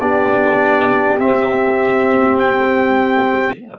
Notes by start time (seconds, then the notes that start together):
0.00 B3 D4 G4 D5
1.18 C4 E5
2.38 G5